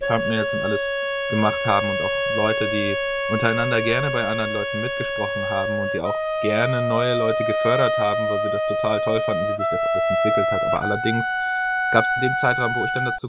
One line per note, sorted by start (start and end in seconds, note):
0.01 6.01 C#5
6.03 9.58 D#5
9.58 10.78 E5
10.79 13.18 F#5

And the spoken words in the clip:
Thumbnails und alles gemacht haben und auch Leute, die untereinander gerne bei anderen Leuten mitgesprochen haben und die auch gerne neue Leute gefördert haben, weil sie das total toll fanden, wie sich das alles entwickelt hat. Aber allerdings gab's in dem Zeitraum, wo ich dann dazu